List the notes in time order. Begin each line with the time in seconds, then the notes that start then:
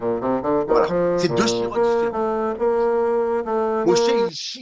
0.00 A#2
0.20 C3
0.42 D3
0.67 D#3
0.87 F3
1.27 A#2
1.74 A#3
2.11 A3
2.58 A#3
3.44 A3
3.86 A#3